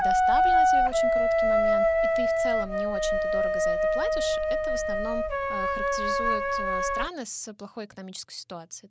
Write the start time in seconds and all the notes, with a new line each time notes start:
0.00 F#5
0.91 E5
2.65 D#5
5.29 C#5